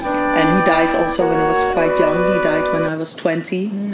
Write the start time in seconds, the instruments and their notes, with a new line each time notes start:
0.00 bassoon B3, clarinet D4, oboe D5, flute G5
0.61 clarinet E4
1.17 bassoon A#3, clarinet F#4, oboe C#5, flute F#5
1.74 bassoon B3, oboe B4, flute D5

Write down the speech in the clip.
and he died also when I was quite young. He died when I was 20 mm.